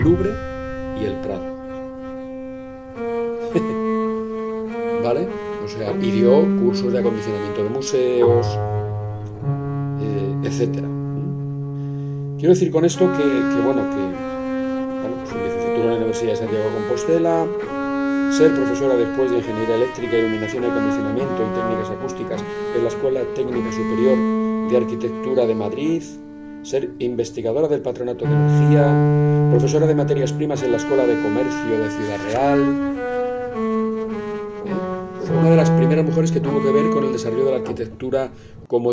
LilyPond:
\new Staff \with { instrumentName = "double bass" } { \time 4/4 \tempo 4 = 51 c'2~ c'8 ais8 a4 | ais8 gis8 g4 gis4 gis,4 | cis2. cis'4 | c'4 ais4 gis4 cis'4~ |
cis'8 dis'8 e'8 cis'8 fis4 gis4 | a2 d'2 | d2 d'4. cis'8 | b8 a8 gis8 fis8 e4 a4 | }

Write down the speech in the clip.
Louvre y el Prado. ¿Vale? O sea, y dio cursos de acondicionamiento de museos, eh, etc. Quiero decir con esto que, que bueno, que bueno, su licenciatura en la Universidad de Santiago de Compostela, ser profesora después de Ingeniería Eléctrica, Iluminación y Acondicionamiento y Técnicas Acústicas en la Escuela Técnica Superior de Arquitectura de Madrid, ser investigadora del Patronato de Energía, profesora de materias primas en la Escuela de Comercio de Ciudad Real. ¿Eh? Fue una de las primeras mujeres que tuvo que ver con el desarrollo de la arquitectura como